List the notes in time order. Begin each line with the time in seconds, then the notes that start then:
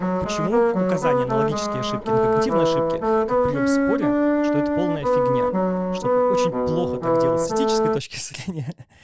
0.00 F#3
0.24 G#3
0.51 A#3
0.74 F#3
1.00 B3
1.28 A3
1.50 G#3
2.05 A3
2.47 E3
3.00 A3
3.27 B3
3.52 C#4
3.99 D4
5.02 B3
5.51 F#3
6.01 B3
6.50 B2
7.00 E3
7.48 A3